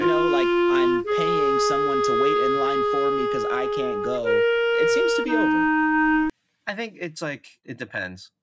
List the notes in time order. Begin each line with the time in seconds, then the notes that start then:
0.00 F4
1.03 G#4
4.23 A#4
5.26 D#4